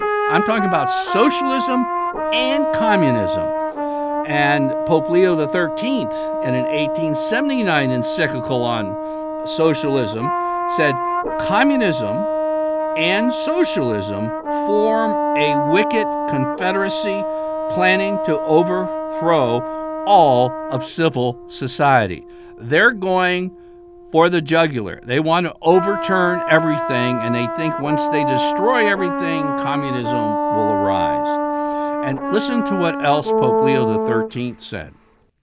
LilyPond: \new Staff \with { instrumentName = "trombone" } { \time 4/4 \tempo 4 = 56 gis'8 fis'8 f'4 dis'4. d'8 | dis'1~ | dis'4. f'4 dis'4.~ | dis'4. d'2 dis'8~ |
dis'2.~ dis'8 f'8~ | f'1 | e'2 d'4 cis'4 | d'2 cis'4 a4 | }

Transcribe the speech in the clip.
I'm talking about socialism and communism. And Pope Leo XIII, in an 1879 encyclical on socialism, said communism and socialism form a wicked confederacy planning to overthrow all of civil society. They're going for the jugular. They want to overturn everything, and they think once they destroy everything, communism will arise. And listen to what else Pope Leo XIII said.